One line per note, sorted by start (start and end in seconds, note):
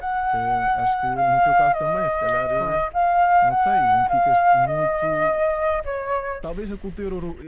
0.00 1.16 F#5
1.16 1.73 F5
1.73 2.89 D#5
2.93 3.50 F5
3.50 4.08 F#5
4.08 4.66 F5
4.66 5.83 D#5
5.84 6.43 C#5